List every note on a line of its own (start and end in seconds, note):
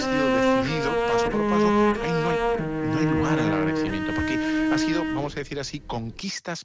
0.00 0.65 C4
0.66 1.31 A#3
1.31 1.95 G#3
1.95 2.58 A#3
2.58 3.87 D#3
3.89 5.18 D#4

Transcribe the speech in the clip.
sido decidido paso por paso, ahí no hay no hay lugar al agradecimiento, porque ha sido, vamos a decir así, conquistas